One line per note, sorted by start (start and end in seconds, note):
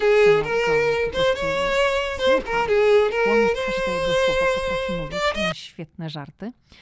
0.00 0.43 G#4
0.43 1.10 A#4
1.13 1.35 C5
1.35 2.18 C#5
2.18 2.40 C5
2.46 2.67 A#4
2.67 3.11 G#4
3.11 3.54 A#4
3.54 5.09 C5
5.11 5.34 D5
5.34 5.52 D#5